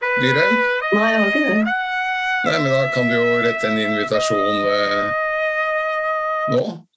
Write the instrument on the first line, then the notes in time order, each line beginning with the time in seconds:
trumpet
0.01 B4
0.81 D#5
1.65 F#5
2.46 E5
4.12 D#5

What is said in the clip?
Dyrhaug? Nei, jeg har ikke det. Nei, men da kan du jo rette en invitasjon eh, nå.